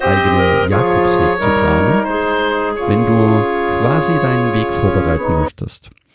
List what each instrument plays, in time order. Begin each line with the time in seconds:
0.00 bassoon C4, saxophone G4, clarinet C5, oboe D#5
0.35 clarinet A#4
0.67 bassoon F3, saxophone F4, clarinet G#4, oboe C#5
1.37 bassoon G3, saxophone D#4, clarinet A#4
2.03 bassoon G#3, clarinet G#4, oboe C5
2.75 bassoon C#3, saxophone F4, oboe C#5
4.82 bassoon C#4
5.17 bassoon B3, saxophone D#4